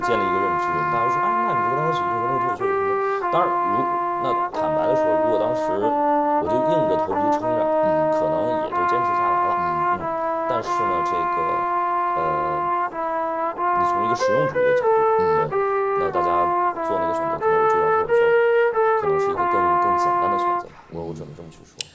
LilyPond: \new Staff \with { instrumentName = "trombone" } { \time 4/4 \tempo 4 = 93 f'1 | g'4 f'2 dis'4~ | dis'4 d'4 dis'4 d'8 dis'8~ | dis'4. f'2 e'8~ |
e'8 f'2.~ f'8 | e'4 f'4 c''8 b'8 a'4 | g'4 f'4 e'4 a'4 | ais'4 a'8 g'8 f'2 | }